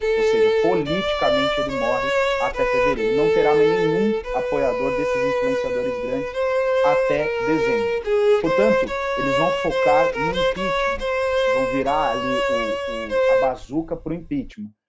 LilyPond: \new Staff \with { instrumentName = "violin" } { \time 4/4 \tempo 4 = 142 a'2 d''2 | cis''2 b'4 a'4~ | a'2 b'2~ | b'2. c''4~ |
c''4 ais'2 gis'4 | c''4 cis''2 c''4 | ais'8 c''8 cis''4 c''2 | cis''2. c''4 | }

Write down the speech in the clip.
Ou seja, politicamente ele morre até fevereiro. Não terá mais nenhum apoiador desses influenciadores grandes até dezembro. Portanto, eles vão focar no impeachment, vão virar ali o, o a bazuca para o impeachment,